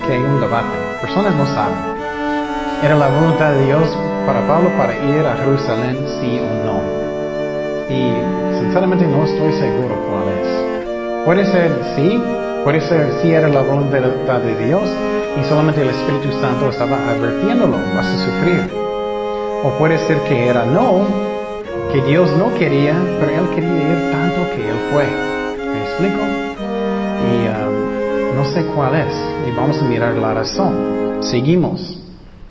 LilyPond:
<<
  \new Staff \with { instrumentName = "violin" } { \time 4/4 \tempo 4 = 61 e''2 fis''2 | e''2 d''2~ | d''4 ais'4 c''4 d''4 | dis''4 d''4 dis''2~ |
dis''4 f''8 dis''8 fis''8 f''8 dis''4~ | dis''2 cis''4 dis''4 | f''4 fis''4 f''4 dis''4 | c''4 ais'2 gis'4 | }
  \new Staff \with { instrumentName = "horn" } { \time 4/4 b'4 a'2 b'4~ | b'4 a'8 e'8 fis'2 | a'4 g'4 f'2~ | f'8 g'8 gis'4 g'4 gis'4~ |
gis'2 ais'4 c''4~ | c''2 ais'4 gis'4~ | gis'2. ais'4 | gis'2 g'4 dis'4 | }
  \new Staff \with { instrumentName = "saxophone" } { \time 4/4 e'8 b8 cis'4 d'2~ | d'4 cis'4 a2 | d'4. dis'8 d'8 c'8 ais4~ | ais2. c'8 cis'8 |
dis'8 c'8 cis'2 gis'4~ | gis'2 f'8 fis'8 f'8 dis'8 | cis'4 dis'4 cis'4 ais4 | c'8 cis'8 dis'8 ais8 dis'8 cis'8 c'4 | }
  \new Staff \with { instrumentName = "cello" } { \time 4/4 gis4 a4 d'8 cis'8 b8 a8 | g4 a4 d2 | fis4 g4 a4 ais4~ | ais4 ais,4 dis4 gis8 ais8 |
c'8 gis8 cis'4 fis4 gis4~ | gis2 ais4 c'4 | cis'4 c'4 cis'4 g4 | gis4 dis2 gis,4 | }
>>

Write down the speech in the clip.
que hay un debate. Personas no saben. ¿Era la voluntad de Dios para Pablo para ir a Jerusalén, sí o no? Y sinceramente no estoy seguro cuál es. Puede ser sí, puede ser sí era la voluntad de Dios y solamente el Espíritu Santo estaba advirtiéndolo, vas a sufrir. O puede ser que era no, que Dios no quería, pero Él quería ir tanto que Él fue. ¿Me explico? Y um, no sé cuál es. Y vamos a mirar la razón. Seguimos